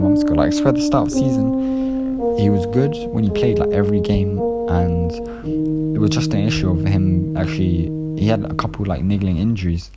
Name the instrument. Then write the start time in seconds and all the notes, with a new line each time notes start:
tuba
0.00 D4
1.13 C4
2.18 A#3
3.28 G#3
4.36 A#3
5.42 D#3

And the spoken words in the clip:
months ago. Like, at the start of the season, he was good when he played like every game, and it was just an issue of him actually. He had a couple like niggling injuries,